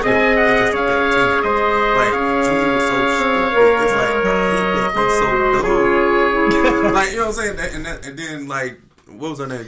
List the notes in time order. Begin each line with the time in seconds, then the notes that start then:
0.00 C4 G#4 D#5 G#5
0.36 F#5
0.72 C#4 C#5 F5
1.42 G#3 C5 D#5
2.11 C#4 C#5 F5
3.17 C4
3.51 A#3 A#4
3.89 G#3
4.22 F#3 D#5
4.93 G#3 G#4 C5
5.27 F#4
5.60 C#3 F4 G#4 C#5
6.31 E4